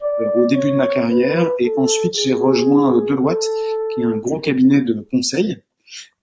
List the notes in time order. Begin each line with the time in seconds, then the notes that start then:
0.00 D5
0.53 C#5
1.08 B4
1.63 A4
2.14 G#4
3.19 A4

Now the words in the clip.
euh, au début de ma carrière et ensuite j'ai rejoint Deloitte qui est un gros cabinet de conseil,